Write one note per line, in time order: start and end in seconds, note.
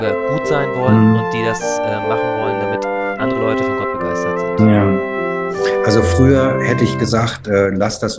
0.00 0.39 A3
0.00 0.80 C4
0.00 0.41 C5
0.00 0.82 E5
0.41 0.82 G3
0.41 0.80 A#4
0.80 1.59 F3
0.80 1.59 F4
0.80 1.59 A4
0.80 1.60 A5
1.59 1.99 A#3
1.59 3.16 D4
1.59 1.99 D5
1.59 2.78 G5
2.00 2.40 A3
2.00 2.39 C5
2.40 3.19 G3
2.40 3.18 B4
2.82 3.17 F5
3.16 5.53 C4
3.16 3.98 C4
3.16 3.97 G4
3.16 3.96 E5
3.98 4.75 F3
3.98 4.73 A4
3.98 4.36 D5
4.36 4.55 E5
4.57 4.75 F5
4.73 5.15 G3
4.73 5.91 G4
4.73 5.53 E5
5.16 5.56 F3
5.53 5.96 G3
5.53 6.32 B3
5.53 6.32 D5
5.96 6.35 F2
5.96 6.36 F4
6.32 7.14 C3
6.32 7.11 G3
6.32 7.15 E4
6.32 7.13 C5